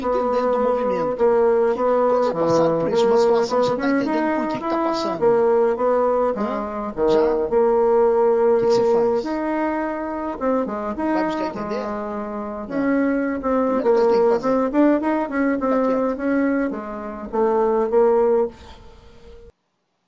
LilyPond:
\new Staff \with { instrumentName = "bassoon" } { \time 4/4 \tempo 4 = 104 b2 ais4 b4 | e4 ais4 b8 cis'8 dis'4 | e'4 ais4 b4 gis4 | dis4 ais2. |
dis'2 c'8 gis8 dis'4 | gis2 cis'4~ cis'16 c'8. | ais4 c'8 d'8 dis'8 cis'8 c'4 | cis'4 gis4 a4 ais4 | }